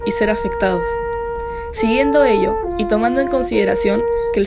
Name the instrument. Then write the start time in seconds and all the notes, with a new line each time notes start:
horn
0.00 A#4
1.76 A4
2.63 F4
3.52 A#4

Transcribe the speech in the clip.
y ser afectados. Siguiendo ello, y tomando en consideración que el